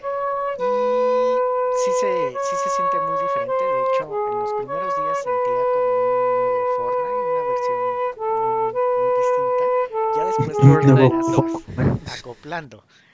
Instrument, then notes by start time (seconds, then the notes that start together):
saxophone
0.00 C#5
0.57 B4
2.32 C#5
3.46 C5
4.07 G#4
4.65 C#5
5.23 B4
8.16 A4
8.72 B4
9.89 A4
10.48 G#4
11.04 E4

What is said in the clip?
Y sí se, sí se siente muy diferente. De hecho, en los primeros días sentía como un nuevo Fortnite, una versión muy, muy, muy distinta. Ya después acoplando.